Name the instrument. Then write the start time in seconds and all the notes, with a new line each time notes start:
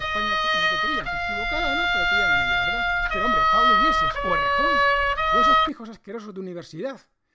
oboe
0.00 D#5
1.05 F5
3.09 D#5
4.14 C#5
5.16 D#5